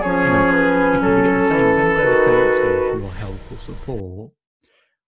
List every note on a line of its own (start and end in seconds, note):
0.00 1.00 F3
0.00 2.01 C#4
0.00 0.98 G#4
0.00 0.51 C#5
0.51 1.01 B4
1.00 1.49 F#3
1.00 1.96 A4
1.00 2.99 A4
1.49 1.98 E3
1.96 2.98 D#3
1.96 2.94 B4
2.02 3.00 F#4